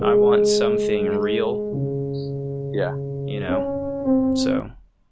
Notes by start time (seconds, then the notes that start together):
0.00 G#3
1.73 C#3
3.48 C#4
4.04 C4